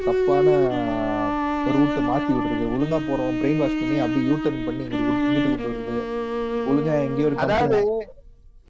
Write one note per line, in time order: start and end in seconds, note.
0.00 0.70 F#4
0.70 2.79 D4
2.79 4.88 D#4
4.91 5.58 D4
5.58 7.67 A#3